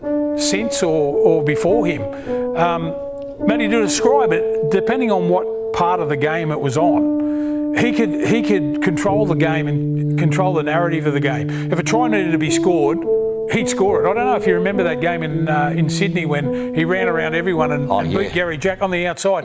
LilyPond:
\new Staff \with { instrumentName = "tuba" } { \time 4/4 \tempo 4 = 106 d'4 cis'4 a4 d'8 cis'8 | b4 cis'4 d'4 a4~ | a1 | d'1 |
d1~ | d4 dis'4 e'4 a4 | b8 a8 gis8 a8 b4 e4~ | e4 b4 ais4 b4 | }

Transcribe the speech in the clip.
since or, or before him. Um, Matty, to describe it, depending on what part of the game it was on, he could he could control the game and control the narrative of the game. If a try needed to be scored, he'd score it. I don't know if you remember that game in uh, in Sydney when he ran around everyone and, Oh, and yeah. beat Gary Jack on the outside.